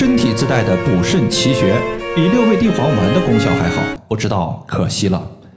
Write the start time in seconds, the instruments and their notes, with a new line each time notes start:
0.00 cello A#2, viola F4, violin A#4 C#5
0.64 cello A#3
1.30 cello A3, violin C5
1.98 cello A#3, violin A#4 C#5
2.62 cello C4, viola D#4, violin G#4 D#5
3.29 viola C#4, cello C#4, violin F5
3.62 viola D#4, violin F#5